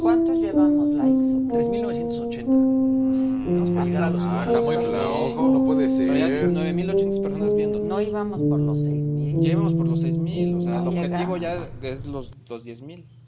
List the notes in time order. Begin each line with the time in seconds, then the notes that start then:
0.00 E4
0.52 D4
1.00 C4
1.49 A#3
2.46 C4
3.46 F3
4.45 A#3
5.39 C4
6.40 F3
6.89 G3
7.38 G#3
8.36 D3
9.33 E3
10.35 F3